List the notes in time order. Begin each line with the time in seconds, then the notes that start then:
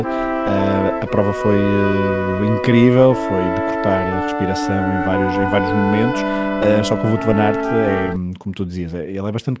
0.00 C4 E4 G4 E5
0.54 A4
1.05 B3 F#4 B4 D#5
3.06 C#4 E4 A4 E5
4.07 D4 F#5
4.60 C#4
5.09 B3 B4
5.60 A3
6.11 G3 E5
7.11 A3 C#4 A4
7.63 G4